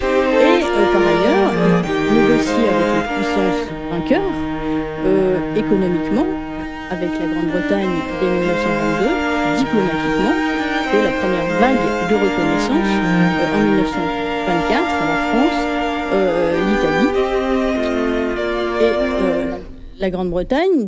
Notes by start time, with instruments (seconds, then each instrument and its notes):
0.00 cello C4, viola D#4, violin G4 C5
0.30 violin A4
0.60 cello A#3, viola F4, violin A#4 D5
0.93 cello G#3
1.22 cello G3, viola A#3
1.52 cello F3, violin G#4
1.82 cello D#3, viola D#4, violin G4 G5
2.45 cello G#3, violin C5 F5
3.05 cello A#3, viola D4, violin A#4
3.66 cello D#3, viola D#4, violin G5
6.61 cello D#4
7.48 cello D4
7.80 cello C4, violin C5
8.09 cello A#3
8.41 cello G#3, violin F5
9.03 cello A#3, viola D4, violin A#4
9.60 cello D#3, viola D#4, violin G5
10.26 cello D#4
10.58 cello D4
10.84 cello C4, violin C5
11.16 cello A#3
11.47 cello G#3, violin F5
12.11 cello A#3, viola D4, violin A#4
12.41 cello G#3
12.69 cello G3, viola D#4, violin G5
13.02 cello F3
13.32 cello D#3
13.91 cello A#3, viola D4, violin F5
16.24 violin G#4
16.51 cello B3, violin G4 G5
17.14 viola C4, cello C4, violin D#5
17.75 cello A3, violin F4
18.36 viola A#3, cello A#3, violin D5
18.97 viola C4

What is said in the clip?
Et par ailleurs, il négocier avec les puissances vainqueurs économiquement, avec la Grande-Bretagne dès 1922, diplomatiquement, c'est la première vague de reconnaissance en 1924, la France, l'Italie et la, la Grande-Bretagne.